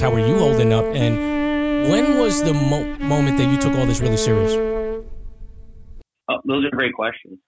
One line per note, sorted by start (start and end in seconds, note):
0.00 1.00 A3
1.00 2.99 D4
2.99 3.99 C#4
4.00 5.00 A3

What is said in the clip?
How are you holding up? And When was the mo- moment that you took all this really serious? Oh, those are great questions.